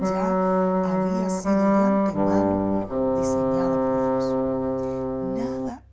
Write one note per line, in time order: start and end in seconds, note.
0.00 1.43 F#3
1.43 2.13 G3
2.13 2.84 G2
2.88 5.70 C3